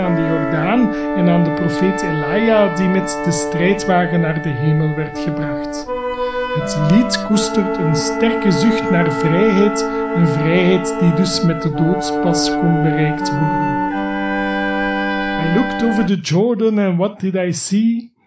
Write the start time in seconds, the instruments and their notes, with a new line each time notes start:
0.00 bassoon C#4, clarinet E4, oboe A4, flute E5
0.72 bassoon D4, clarinet D4, flute F#5
2.17 bassoon D3
5.12 bassoon D4
5.85 bassoon B3, oboe B4
6.58 bassoon G3, flute E5
7.30 bassoon A3, clarinet C#4, oboe A4
11.70 bassoon D3, clarinet D4, flute F#5
13.18 bassoon F#3, flute A5
13.89 bassoon G3, oboe B4, flute G5